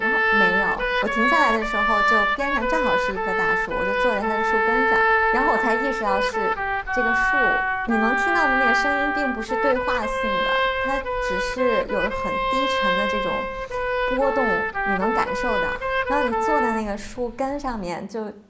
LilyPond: \new Staff \with { instrumentName = "oboe" } { \time 4/4 \tempo 4 = 114 a'4. b'8 cis''4 d''4~ | d''8 cis''8 b'4 a'4 b'4 | a'2.~ a'8 b'8 | a'8 g'8 fis'2 g'4~ |
g'2 a'8 b'8 c''4~ | c''4 b'4 c''8 b'8 c''4~ | c''2 b'4 a'4 | g'8 a'8 b'4 c''8 b'8 a'4 | }